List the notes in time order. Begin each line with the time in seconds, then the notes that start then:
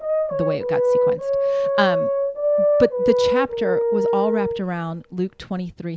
0.00 D#5
0.29 C#5
0.59 B4
1.17 C#5
2.35 D5
2.90 B4
3.49 A#4